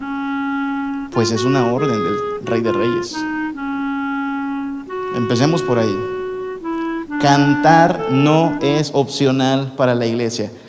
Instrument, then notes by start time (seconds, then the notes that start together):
clarinet
0.00 C#4
1.11 F4
1.32 F#4
1.74 G#4
2.43 F#4
2.62 F4
3.10 D#4
3.53 C#4
4.86 F#4
6.60 E4
7.07 D4
7.95 A4
8.39 D4
8.58 E4